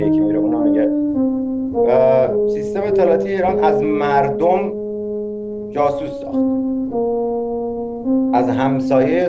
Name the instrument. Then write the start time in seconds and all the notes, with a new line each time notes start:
tuba
0.00 D#4
0.57 D4
1.14 C4
1.73 A#3
2.27 G#3
2.88 G3
3.46 G#3
5.74 C#4
6.31 C4
6.91 A#3
8.04 C4